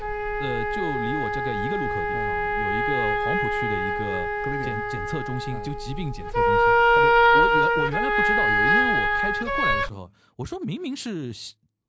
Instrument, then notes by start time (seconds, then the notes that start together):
oboe
0.00 G#4
6.33 A#4
7.92 G#4
9.46 C#5